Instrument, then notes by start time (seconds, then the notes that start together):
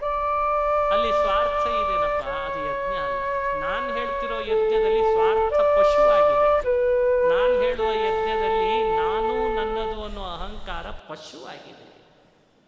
flute
0.00 D5
2.24 C#5
4.46 A4
5.51 D5
6.63 B4
7.77 A4